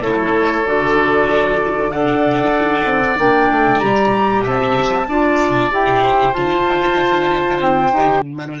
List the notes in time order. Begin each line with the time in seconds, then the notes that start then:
0.00 A3 E4 A4 C#5
0.65 D3 F#4 D5
1.91 D4 A4 D5 F#5
2.84 C4
3.17 A#3 D4 G5
3.51 A3
3.79 G3 G4 A#5
4.43 C4 E5 A5
5.07 D4 F4 D5
5.70 E4 G4 G5
6.02 C5
6.33 F4 A5
7.59 C4 G5
7.92 D#4 G4